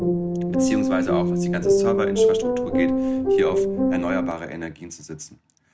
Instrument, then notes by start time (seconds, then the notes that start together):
tuba
0.00 F3
0.53 C4
1.07 F3
1.63 G3
2.15 A3
2.42 B3
2.71 C4
3.25 G4
3.51 G3
3.77 C4